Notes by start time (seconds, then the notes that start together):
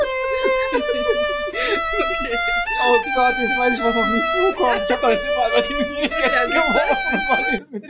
0.03 C5
0.76 D5
1.53 E5
2.30 F5
2.65 A5
3.03 G5
3.78 E5
4.56 D5
6.10 E5
6.47 F5
6.83 G5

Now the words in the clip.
okay. Oh Gott, jetzt weiß ich, was auf mich zukommt. Ich habe da jetzt überall was in die Briefkästen ja, geworfen und wollte jetzt mit